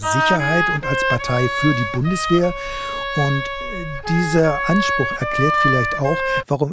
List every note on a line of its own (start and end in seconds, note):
0.02 0.38 D#4
0.38 0.78 G#4
0.82 1.18 C5
1.18 1.99 C#5
2.04 2.41 D#5
2.41 4.02 C#5
4.03 4.42 G#4
4.42 5.20 C#5
5.20 6.00 D5
6.03 6.43 C5